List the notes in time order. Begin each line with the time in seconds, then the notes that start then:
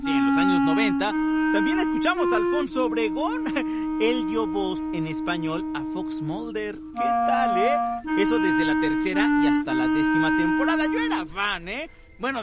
0.00 C#4
1.06 D#4
2.13 F4
2.66 D#4
6.94 A#3
8.04 D#4
9.10 D4
9.65 D#4